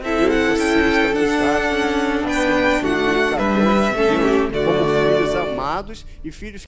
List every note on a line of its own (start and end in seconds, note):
0.00 0.56 C4
0.00 1.12 E4
0.00 2.27 A4
0.00 0.30 E5
0.30 0.58 F#5
0.58 1.14 C#4
0.58 1.14 G5
1.12 3.93 D4
1.12 1.70 D4
1.12 2.26 F#5
1.70 2.23 C#4
2.23 2.79 B3
2.23 2.82 B4
2.23 2.84 G5
2.81 3.37 A3
2.81 3.37 F#4
2.81 3.38 F#5
3.37 3.93 G3
3.37 3.93 B4
3.37 4.50 E5
3.93 4.49 A3
3.93 4.51 C#4
3.93 4.21 A4
4.21 4.49 G4
4.49 5.61 D3
4.49 5.63 A3
4.49 5.66 F#4
4.49 5.65 D5